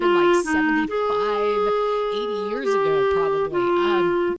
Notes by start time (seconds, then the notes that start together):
0.00 F4
0.43 D#4
0.87 G#4
2.63 G4
3.50 F4